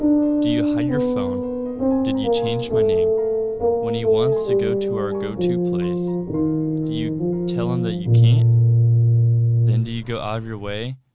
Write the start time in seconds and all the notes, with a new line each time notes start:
0.00 D4
0.88 B3
1.79 C4
2.23 A#3
2.69 A3
3.60 A#3
4.02 A3
4.45 G3
5.37 F3
6.29 D#3
7.18 F3
8.05 A#2